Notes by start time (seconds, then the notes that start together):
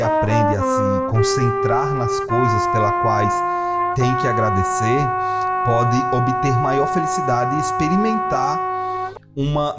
0.02 D#4
0.28 D4
0.57 C4
1.14 G4
2.29 F4
3.99 F#4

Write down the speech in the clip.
aprende a se concentrar nas coisas pelas quais tem que agradecer, pode obter maior felicidade e experimentar uma